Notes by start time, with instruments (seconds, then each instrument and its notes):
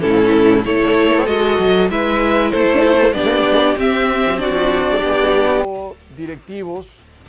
0.00 cello A2, viola C#4, violin E4 A4
0.63 cello A3, viola E4, violin A4 C#5
1.25 cello G#3, viola F#4, violin D#5
1.58 cello F#3
1.90 cello G#3, viola E4, violin B4 E5
2.50 cello A3, violin A4 C5
3.12 cello B3, viola D4, violin G4 D5
3.76 cello C4, viola C4, violin E5
4.37 viola D4, violin F#4 D5
4.99 cello B3, violin G4